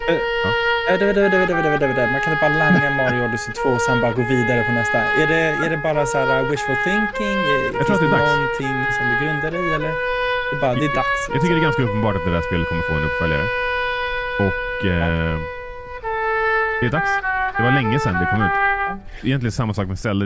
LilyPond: \new Staff \with { instrumentName = "oboe" } { \time 4/4 \tempo 4 = 101 ais'2 gis'8 g'8 gis'4~ | gis'2 ais'4 gis'4~ | gis'2 ais'4 gis'4 | c''4 ais'4. gis'4. |
cis''8 b'4. cis''4 ais'4 | b'1~ | b'2. a'4~ | a'8 g'8 fis'8 g'8 a'8 fis'8 g'4 | }